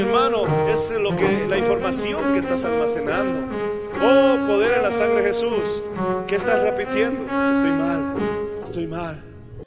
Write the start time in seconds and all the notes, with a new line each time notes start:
0.00 A#3
0.47 D#3
1.08 F3
1.25 G3 G#3
1.57 A#3
1.79 C4
1.97 G#3
2.20 C#4
2.43 C4
2.62 A#3
3.10 C4
3.50 G#3
3.96 C#4
4.66 B3
4.88 A#3
5.51 G#3
5.96 F#3
6.41 B3
6.85 C4
7.27 C#4
8.18 G#3